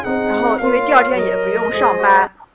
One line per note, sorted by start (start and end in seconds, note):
0.00 0.60 C4
0.00 0.60 D#4
0.00 0.56 G#4
0.00 0.57 F#5
0.57 1.13 A#3
0.57 1.16 F4
0.57 1.57 C#5
0.57 1.13 F5
1.13 1.69 F#3
1.13 1.72 A#4
1.13 2.27 D#5
1.58 1.68 A#4
1.68 2.27 G#3
1.68 1.99 G#4
1.68 2.24 C5
1.99 2.27 F#4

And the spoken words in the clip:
然后因为第二天也不用上班，